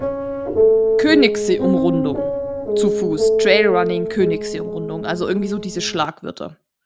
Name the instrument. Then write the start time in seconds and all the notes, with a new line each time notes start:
tuba
0.00 C#4
0.55 A3
1.06 G#3
1.59 C4
2.14 C#4
2.66 G#3
3.17 A3
4.19 G#3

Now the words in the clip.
Königssee-Umrundung zu Fuß, Trailrunning, Königssee-Umrundung, also irgendwie so diese Schlagwörter.